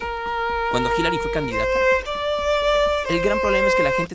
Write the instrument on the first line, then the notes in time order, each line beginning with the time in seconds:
violin
0.00 A#4
1.51 C5
2.05 D5
3.04 C5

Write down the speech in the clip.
cuando Hillary fue candidata, el gran problema es que la gente